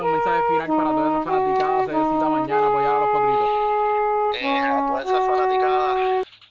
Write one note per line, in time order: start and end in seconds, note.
0.00 0.62 A#4
0.63 1.24 D#4
1.24 1.87 F#4
1.88 2.47 D#4
2.47 4.35 G#4
4.38 5.00 C#4
5.02 6.23 F#4